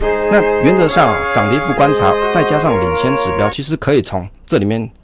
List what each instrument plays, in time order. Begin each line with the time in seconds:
0.00 tuba G#3, trombone D#4, flute G#4, violin C5
0.87 tuba C#4, trombone G#4, flute C#5, violin F5
1.76 tuba G#3, flute C5, violin D#5
2.22 trombone F#4
2.65 tuba A#3, trombone F4, flute A#4, violin C#5